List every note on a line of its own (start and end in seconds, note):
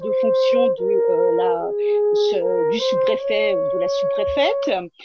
0.00 0.77 C5
0.77 1.58 A#4
1.59 2.40 G#4
2.40 2.78 A#4
2.78 3.18 C5
3.18 4.80 C#5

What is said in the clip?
de fonction euh, du sous-préfet ou de la sous-préfète.